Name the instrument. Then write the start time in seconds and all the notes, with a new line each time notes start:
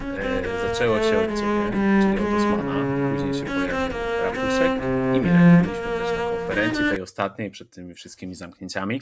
cello
0.00 C#4
0.22 C4
0.45 A#3
0.87 A3
1.28 G#3
1.73 G3
2.18 G#3
2.59 C#3
3.47 C#4
3.71 C4
3.90 A#3
4.35 C4
4.79 C3
5.24 F3
5.64 A#3
6.54 D#4
6.74 D4